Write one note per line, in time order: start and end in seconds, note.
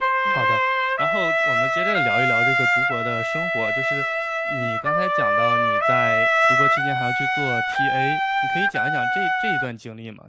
0.00 0.97 C5
0.97 1.94 E5
1.94 2.89 F5
2.89 4.83 E5
4.84 5.81 D5
5.81 6.77 E5
6.77 7.74 F#5
7.74 8.71 G5
8.73 9.65 F#5